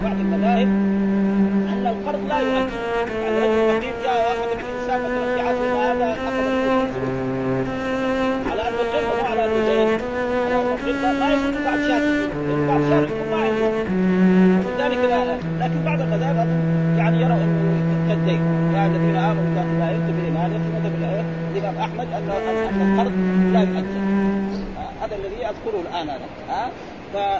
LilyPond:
\new Staff \with { instrumentName = "cello" } { \time 4/4 \tempo 4 = 78 g2. c'8 ais8 | a4 ais4 b2 | c'4 c4 c'4 ais4 | a4 b4 cis'4 d'4 |
d4 a4 fis4 b4 | e1~ | e1~ | e4 a8 g8 fis4 g4 | }